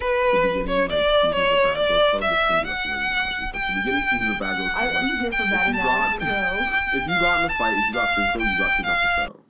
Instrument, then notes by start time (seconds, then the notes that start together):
violin
0.00 B4
0.67 C#5
0.89 D5
1.32 C#5
1.75 D5
2.21 E5
2.64 F#5
3.53 G5
4.41 F#5
5.31 G5
5.73 A5
6.19 G5
7.07 F5
7.48 A5
7.93 F5
8.39 G5
8.83 F5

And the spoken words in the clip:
the beginning like seasons of Bad Girls Club. This is gonna be like a weird analogy, but the beginning seasons of Bad Girls Club. I'm like, here for bad if you got- analogies, though. if you got in a fight, if you got physical, you got kicked off the show.